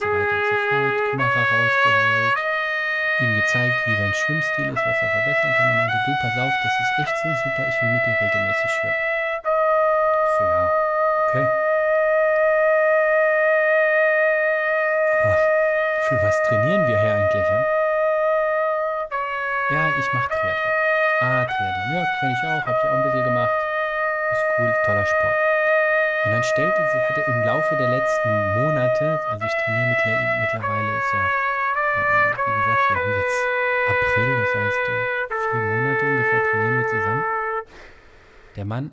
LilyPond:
\new Staff \with { instrumentName = "trumpet" } { \time 4/4 \tempo 4 = 51 gis'4 cis''4 dis''2 | e''4 fis''4 e''2 | dis''1~ | dis''1~ |
dis''16 cis''4 dis''4 fis''4 dis''8.~ | dis''1~ | dis''4 e''4 cis''4 d''8 cis''8 | b'2 a'2 | }